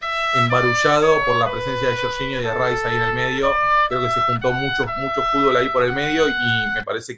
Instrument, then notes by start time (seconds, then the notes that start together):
oboe
0.01 E5
0.49 D5
1.01 C#5
1.45 B4
2.43 A4
3.41 D5
3.90 E5
4.41 F#5
4.86 E5
5.87 F#5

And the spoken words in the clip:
embarullado por la presencia de Jorginho y de Rice ahí en el medio. Creo que se juntó mucho, mucho fútbol ahí por el medio y me parece